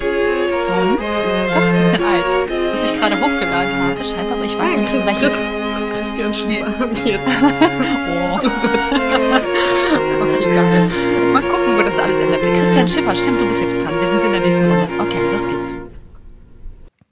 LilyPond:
<<
  \new Staff \with { instrumentName = "violin" } { \time 4/4 \tempo 4 = 121 cis''2 dis''4 f''8 dis''8 | cis''4 dis''4 f''2 | dis''1~ | dis''2 f''2~ |
f''4 fis''4 f''8 dis''8 cis''4 | c''2 ais'4 cis''4 | c''2 ais'2 | cis''4 c''4 ais'2 | }
  \new Staff \with { instrumentName = "violin" } { \time 4/4 gis'4 ais'4 c''2 | ais'4 gis'2.~ | gis'1~ | gis'1~ |
gis'4 ais'4 c''4 ais'4~ | ais'4 a'4 f'4 ais'4~ | ais'4 a'4 f'2 | ais'4. a'8 f'2 | }
  \new Staff \with { instrumentName = "viola" } { \time 4/4 f'4. fis'8 gis'4 a'4 | f'8 fis'8 f'8 dis'4 cis'4. | c'1~ | c'2 cis'2~ |
cis'2 c'4 f'4 | fis'4 f'8 dis'8 cis'4 f'4 | fis'4 f'8 dis'8 cis'2 | f'4.~ f'16 dis'16 cis'2 | }
  \new Staff \with { instrumentName = "cello" } { \time 4/4 cis'8 c'8 ais4 gis8 fis8 f4 | ais4 c'4 cis'4 cis4 | gis1~ | gis2 cis2 |
cis'4 ais4 a4 ais4 | dis4 f4 ais,4 ais4 | dis4 f4 ais,2 | ais4 f4 ais,2 | }
>>